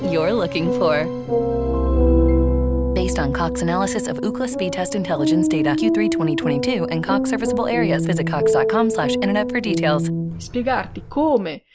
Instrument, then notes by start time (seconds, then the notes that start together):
tuba
0.00 C#4
0.62 B3
1.28 A#3
1.95 B3
4.51 C#4
5.15 D#4
5.79 E4
6.41 B3
7.07 C4
7.43 B3
7.72 E3
8.37 A3
9.02 B3
9.65 E3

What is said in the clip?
you're looking for. Based on Cox analysis of Ookla speed test intelligence data Q3 2022 and Cox serviceable areas, visit cox.com/internet for details. Spiegarti come